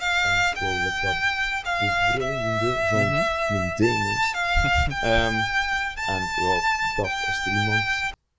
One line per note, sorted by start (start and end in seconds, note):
0.00 0.54 F5
0.55 1.63 G5
1.65 2.19 F5
2.20 3.81 E5
3.81 4.33 A5
4.33 4.87 F5
4.90 5.96 G5
5.96 7.04 A5
7.04 8.12 G5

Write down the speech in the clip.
En ik wou like, dat bevreemdende van Mhm. mijn demo's. Ehm, en ja, ik dacht, als er iemand